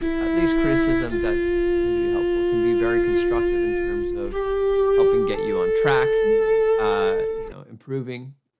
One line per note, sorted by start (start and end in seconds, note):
0.01 1.08 E4
1.10 4.31 F4
4.31 5.33 G4
5.33 7.48 A4